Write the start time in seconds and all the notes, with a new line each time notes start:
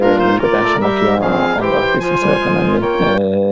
0.00 A#2 D4 F4 A#4
0.19 D#4 C5
0.38 A#3 F4 A#4 D5
0.63 A3
0.79 G3 G4 E5
1.18 F3 C4 G#4 F5
1.57 E3 G4 C5 G5
1.99 F3 F4 G#5
2.20 G3
2.39 G#3
2.80 A#3 C#5 G5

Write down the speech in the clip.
munkatársam, aki a Antarktiszra szeretne menni